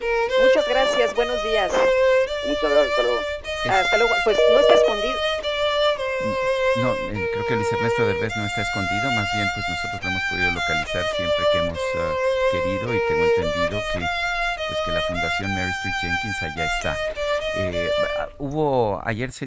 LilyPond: \new Staff \with { instrumentName = "violin" } { \time 4/4 \tempo 4 = 105 ais'8 c''8 d''4 dis''4 c''4 | d''2 dis''8 f''4 d''8~ | d''8 dis''4 d''4 c''4.~ | c''8 ais'2 f''4.~ |
f''4. g''4 f''8 dis''8 d''8~ | d''8 c''2 ais'4 d''8 | dis''8 f''4 dis''4 f''8 g''4~ | g''4 f''8 dis''8 d''8 dis''8 d''4 | }